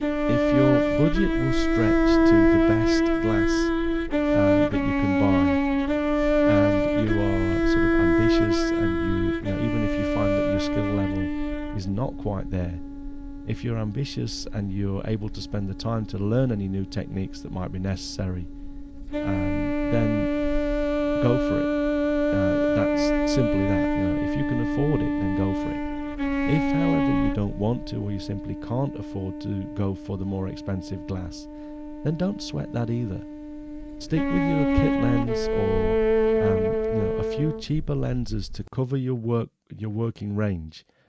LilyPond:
\new Staff \with { instrumentName = "viola" } { \time 4/4 \tempo 4 = 51 d'4 e'2~ e'8 d'8 | cis'4 d'4 e'2 | d'2 cis'2~ | cis'1~ |
cis'16 d'2.~ d'8.~ | d'2~ d'16 cis'4 d'8.~ | d'1~ | d'4 cis'4 a2 | }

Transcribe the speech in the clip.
if your budget will stretch to the best glass uh, that you can buy and you are sort of ambitious and you you know even if you find that your skill level is not quite there if you're ambitious and you're able to spend the time to learn any new techniques that might be necessary um, then go for it. Uh, that's simply that. You know, if you can afford it, then go for it. If, however, you don't want to or you simply can't afford to go for the more expensive glass, then don't sweat that either. Stick with your kit lens or um, you know a few cheaper lenses to cover your work your working range